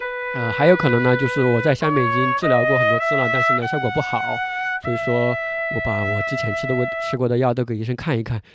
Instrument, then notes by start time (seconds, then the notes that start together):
trumpet
0.00 B4
1.80 C#5
2.42 D#5
2.99 E5
3.61 F#5
4.83 E5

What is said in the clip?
呃，还有可能呢，就是我在下面已经治疗过很多次了，但是呢效果不好，所以说我把我之前吃的、胃吃过的药都给医生看一看。